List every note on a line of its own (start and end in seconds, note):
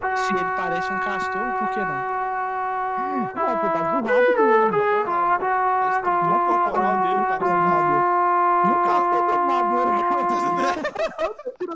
0.02 3.36 F#4
3.36 4.03 E4
4.07 4.36 B4
4.36 4.70 A4
4.72 5.05 G#4
5.06 5.39 F4
5.40 6.03 F#4
6.03 6.71 F4
6.74 7.40 F#4
7.40 10.77 F4